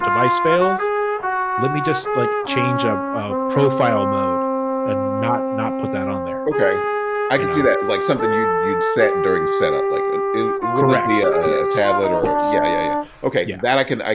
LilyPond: \new Staff \with { instrumentName = "trombone" } { \time 4/4 \tempo 4 = 147 f'4. fis'8 gis'4 fis'4~ | fis'4 gis'4 cis'2 | c'1~ | c'1 |
gis'2 g'2 | a'2 g'2~ | g'2 f'4. g'16 gis'16 | g'4 f'8 dis'8 d'2 | }